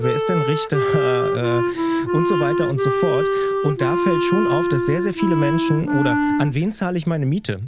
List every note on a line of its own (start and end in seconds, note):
0.00 0.68 A4
0.71 1.39 G4
1.40 1.74 F4
1.74 2.05 E4
2.05 2.73 F4
2.75 3.76 G4
3.76 5.13 F4
5.14 5.82 E4
5.82 6.51 D4